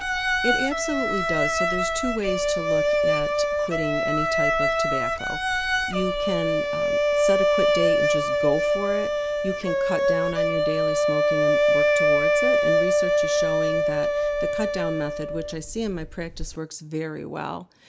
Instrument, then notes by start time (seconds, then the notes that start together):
violin
0.00 F#5
0.70 E5
2.23 D5
3.70 E5
5.19 F#5
5.92 D5
9.64 C#5
10.35 D5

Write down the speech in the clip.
It absolutely does. So there's two ways to look at quitting any type of tobacco you can um, set a quit date and just go for it. You can cut down on your daily smoking and work towards it. And research is showing that the cut down method, which I see in my practice, works very well.